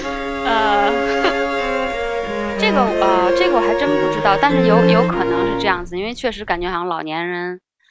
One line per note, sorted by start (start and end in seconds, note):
0.00 1.59 C#4
0.00 1.92 G#4
0.00 2.89 C#5
0.00 2.57 F5
1.59 1.90 C4
1.91 2.23 A#3
1.91 2.86 A#4
2.26 2.56 G#3
2.56 2.87 G3
2.56 3.21 D#5
2.86 3.21 A3
2.86 3.81 F4
2.86 3.52 C5
3.21 3.85 A#3
3.21 4.48 C#5
3.52 4.48 A#4
3.81 4.48 D#3
3.81 4.13 F#4
4.13 4.45 D#4
4.48 5.12 F3
4.48 4.80 C4
4.48 5.10 A4
4.48 5.12 C5
4.80 4.96 C#4
4.97 5.11 D#4
5.10 5.76 A#2
5.10 5.75 C#4
5.10 5.73 F4
5.10 5.76 A#4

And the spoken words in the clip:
呃这个呃，这个我还真不知道，但是有有可能是这样子，因为确实感觉好像老年人，